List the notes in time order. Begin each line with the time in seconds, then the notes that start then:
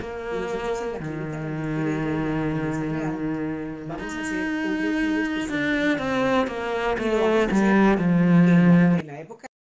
0.00 A#3
0.99 D#3
3.98 D#4
5.49 D4
5.98 C4
6.47 A#3
6.98 A3
7.51 G3
7.97 F3